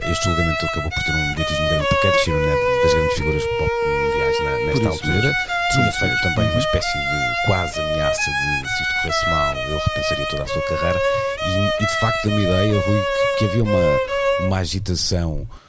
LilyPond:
\new Staff \with { instrumentName = "violin" } { \time 4/4 \tempo 4 = 132 e''2 fis''4 dis''4 | cis''4 b'2 ais'4~ | ais'2. fis''4 | f''4 fis''4 dis''4 f''4~ |
f''4 dis''4 gis''4 fis''4 | e''4 dis''2 cis''4~ | cis''4 dis''4 e''4 dis''4 | cis''2 c''4 cis''4 | }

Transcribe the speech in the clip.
este julgamento acabou por ter um mediatismo grande porque Ed Sheeran é das grandes figuras pop mundiais na, nesta altura. Mesmo. Tinha feito mesmo. também uhum. uma espécie de quase ameaça de se isto corresse mal, ele repensaria toda a sua carreira. E, e de facto deu-me ideia, Rui, que, que havia uma, uma agitação